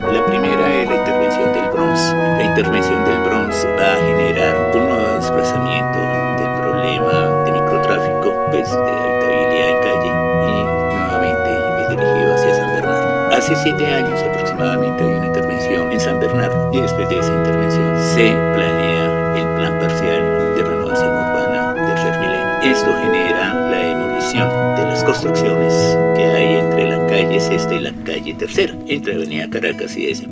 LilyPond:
<<
  \new Staff \with { instrumentName = "trumpet" } { \time 4/4 \tempo 4 = 69 fis''2 gis''4 fis''4 | e''2 dis''2 | cis''2 dis''2~ | dis''16 e''8 fis''4 gis''4 fis''4~ fis''16~ |
fis''16 e''8 dis''2~ dis''8 e''8.~ | e''1 | fis''4 gis''2 fis''4~ | fis''4 e''2. | }
  \new Staff \with { instrumentName = "horn" } { \time 4/4 cis''4 b'2 ais'4 | b'4 cis''4 b'2 | cis''2 b'2~ | b'8. cis''4 b'4 cis''4 ais'16~ |
ais'8. b'2.~ b'16~ | b'1~ | b'2.~ b'8 fis'8 | b'8 a'8 gis'2. | }
  \new Staff \with { instrumentName = "trombone" } { \time 4/4 fis'8 cis'8 dis'4 e'8 dis'8 cis'4 | gis'4 fis'2.~ | fis'1~ | fis'4.~ fis'16 b4 cis'4 fis'16~ |
fis'2.~ fis'8. gis'16~ | gis'1 | dis'4 e'2. | dis'4 b2. | }
  \new Staff \with { instrumentName = "tuba" } { \time 4/4 ais4 b4 e4 fis4 | gis4 ais4 b2 | ais2 b2~ | b8. ais4 gis4 ais4 fis16~ |
fis8. b2 b,4 e16~ | e2. gis4 | b4 e8 fis8 gis8 a8 b4 | b,4 e2. | }
>>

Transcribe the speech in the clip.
La primera es la intervención del bronce. La intervención del bronce va a generar un nuevo desplazamiento del problema de microtráfico, pues de habitabilidad en calle y nuevamente es dirigido hacia San Bernardo. Hace siete años aproximadamente hay una intervención en San Bernardo y después de esa intervención se planea el plan parcial de renovación urbana tercer milenio. Esto genera la demolición de las construcciones que hay entre la calle sexta y la calle tercera, entre Avenida Caracas y ese.